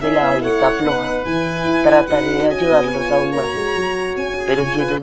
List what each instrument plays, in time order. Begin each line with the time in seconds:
0.00 tuba C#4, horn E4, oboe G#4, violin E5
0.20 tuba B3
0.40 tuba A3, oboe C#5, violin F#5
0.83 tuba B3, horn D#4, oboe B4
1.23 tuba E3, horn E4, violin G#5
1.64 tuba E4
2.06 tuba D#4, horn F#4, violin F#5
2.48 tuba C#4, oboe D#5, violin G#5
2.70 tuba B3
2.91 horn F4, oboe C#5
3.31 tuba A#3, horn F#4, violin A#5
3.54 tuba G#3
3.75 tuba F#3
4.16 tuba C#4, violin G#5
4.37 oboe G#4
4.57 tuba C#3, horn F4, oboe C#5
4.78 oboe B4